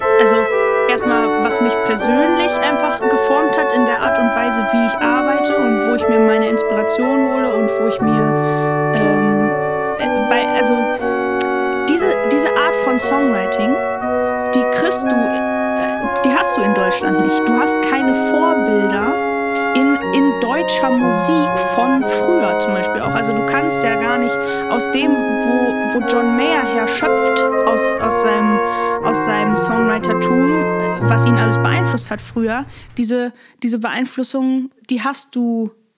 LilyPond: <<
  \new Staff \with { instrumentName = "trumpet" } { \time 4/4 \tempo 4 = 60 e''4 fis''4 g''4 a''4 | g''4 fis''4 e''2 | d''2 g''4 fis''4 | e''2 dis''4 gis''4~ |
gis''4 fis''2 f''4 | ais''4 gis''4 fis''4 f''4~ | f''8 fis''8 gis''4 fis''4 f''8 dis''8 | cis''4 c''8 ais'8 c''4 ais'4 | }
  \new Staff \with { instrumentName = "horn" } { \time 4/4 c''8 b'8 a'4 d''4 cis''4 | e''4 d''2 cis''4 | a'2 b'4 fis'4 | b'4 cis''4 b'4 dis''4 |
cis''8 b'8 ais'4 gis'2 | ais'8 c''8 cis''4 c''4 gis'4~ | gis'2 ais'4 c''4 | ais'2 a'4 f'4 | }
  \new Staff \with { instrumentName = "trombone" } { \time 4/4 a'8 g'8 fis'8 e'8 d'8 e'8 fis'4 | e'4 fis'8 g'8 a'8 e'8 a'8 g'8 | fis'2 d'4 cis'4 | gis'4 fis'2. |
f'4 fis'4 dis'4 cis'4~ | cis'8 dis'8 f'4 dis'4 cis'4~ | cis'4 dis'4 cis'4 c'4 | f'4 fis'4 c'8 dis'8 cis'4 | }
  \new Staff \with { instrumentName = "tuba" } { \time 4/4 a4 d'8 cis'8 b4 a4 | cis'4 d'4 a2 | d4 d'8 cis'8 b4 ais4 | gis4 ais4 b4 c'4 |
cis'4 dis'4 c'4 cis'4 | fis4 f8 fis8 gis4 cis4 | cis'4 c'4 ais4 a4 | ais4 dis8 f16 fis16 f4 ais,4 | }
>>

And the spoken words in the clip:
also erstmal, was mich persönlich einfach geformt hat in der Art und Weise, wie ich arbeite und wo ich mir meine Inspiration hole und wo ich mir, ähm, äh, weil, also diese, diese Art von Songwriting, die kriegst du, äh, die hast du in Deutschland nicht. Du hast keine Vorbilder in, in deutscher Musik von früher zum Beispiel auch. Also du kannst ja gar nicht aus dem, wo, wo John Mayer her schöpft, aus, aus seinem, aus seinem Songwritertum, was ihn alles beeinflusst hat früher, diese, diese Beeinflussung, die hast du